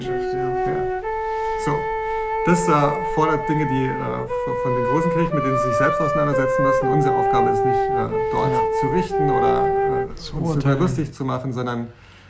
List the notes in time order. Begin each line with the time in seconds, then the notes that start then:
0.00 F#4
1.02 A4
4.27 B4
5.29 D5
6.31 C5
6.81 G4
8.10 A4
9.09 G4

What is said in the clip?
Ja. ja. So, das äh, fordert Dinge, die äh, von den großen Kirchen, mit denen sie sich selbst auseinandersetzen müssen. Unsere Aufgabe ist nicht, äh, dort ja. zu richten oder äh, zu uns lustig zu machen, sondern